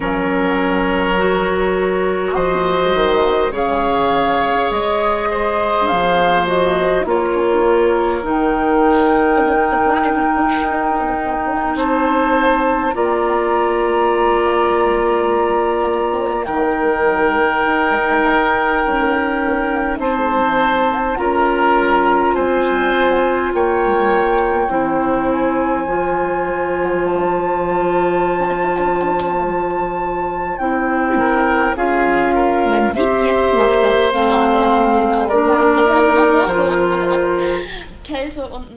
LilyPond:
<<
  \new Staff \with { instrumentName = "flute" } { \time 4/4 \tempo 4 = 51 cis''2 dis''4 f''4 | dis''4 f''8 dis''8 cis''4 g''4~ | g''2 a''4 ais''4~ | ais''2 g''2~ |
g''4 a''4 ais''4 gis''4 | g''4. gis''4. a''4~ | a''2 g''4 f''4 | e''4 f''4 d''4 c''4 | }
  \new Staff \with { instrumentName = "oboe" } { \time 4/4 ais'2 c''4 cis''4~ | cis''8 c''4. ais'2~ | ais'2 c''4 d''4~ | d''2 ais'2~ |
ais'4 c''4 ais'4 c''4 | cis''4 c''2.~ | c''2~ c''8 ais'8 gis'8 ais'8 | c''2 ais'2 | }
  \new Staff \with { instrumentName = "clarinet" } { \time 4/4 cis'4 fis'2 gis'4~ | gis'4. fis'8 f'4 dis'4~ | dis'2. f'4~ | f'2 dis'2~ |
dis'2 f'2~ | f'4 e'4 f'2~ | f'2 e'4 f'4 | g'4 c'4 d'8 dis'8 f'4 | }
  \new Staff \with { instrumentName = "bassoon" } { \time 4/4 fis2 f8 dis8 cis4 | gis4 f4 ais4 dis4~ | dis4 dis'4 c'4 ais4~ | ais2 dis4 dis'4 |
cis'4 c'4 cis'4 c'4 | ais4 c'4 f2~ | f2 c'4 cis'4 | c'8 ais8 a4 ais4 f4 | }
>>